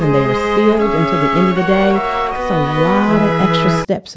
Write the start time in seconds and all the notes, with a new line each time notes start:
0.00 G#3 G#4 C5 D#5
0.78 C#4 C#5 E5
1.55 A#3 F#4 F#5
1.94 E5
2.30 B3 B4 D#5
3.07 E3 G#4 E5